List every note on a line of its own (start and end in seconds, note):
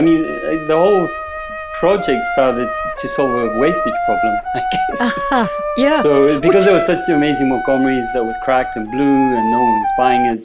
0.03 1.97 D#5
1.97 2.45 F5
2.45 2.95 D#5
2.95 3.43 C#5
3.43 3.91 D#5
3.91 4.41 F5
4.43 4.91 F#5
4.91 5.40 C#5
5.41 6.39 D5
6.40 6.88 E5
6.88 8.84 F#5
8.86 9.34 G#5
9.34 9.83 A5
9.83 10.32 G5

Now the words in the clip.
mean, the whole project started to solve a wastage problem, I guess. Uh-huh. Yeah. So because there was such amazing Montgomerys that was cracked and blue and no one was buying it,